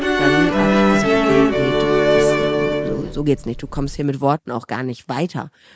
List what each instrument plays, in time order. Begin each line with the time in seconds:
0.00 viola D4, cello D4, violin F#4 F#5
0.50 cello G3, violin B4 E5
1.02 cello A3, viola C#4, violin A4
1.27 violin G4
1.49 cello D3, viola A3, violin F#4 D5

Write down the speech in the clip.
dann habe ich gesagt, okay, nee, du, das, äh, so- so, geht's nicht. Du kommst hier mit Worten auch gar nicht weiter.